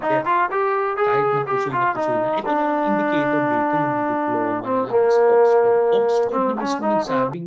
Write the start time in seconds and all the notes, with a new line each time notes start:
0.02 D#4
0.25 F4
0.51 G4
0.96 G#4
1.46 G4
1.72 F4
1.95 D#4
2.45 D4
4.64 C4
4.89 A#3
6.31 C4
6.60 C#4
6.81 D#4
7.06 C4